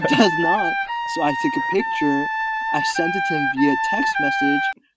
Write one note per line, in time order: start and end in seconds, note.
0.00 0.57 A5
0.57 0.87 G5
0.87 1.77 A#5
1.78 2.94 A5
2.94 3.53 G5
3.56 4.14 A5
4.14 4.73 G5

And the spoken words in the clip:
does not. So I took a picture. I sent it to him via text message.